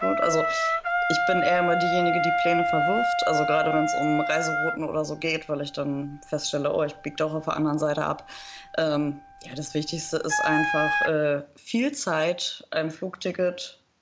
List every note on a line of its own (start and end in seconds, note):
0.00 0.79 E5
0.84 4.78 F5
4.78 10.29 G5
10.29 11.08 G#5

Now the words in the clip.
wird. Also ich bin eher immer diejenige, die Pläne verwirft. Also gerade wenn es um Reiserouten oder so geht, weil ich dann feststelle, oh, ich biege doch auf der anderen Seite ab. Ähm, ja, das Wichtigste ist einfach äh, viel Zeit, ein Flugticket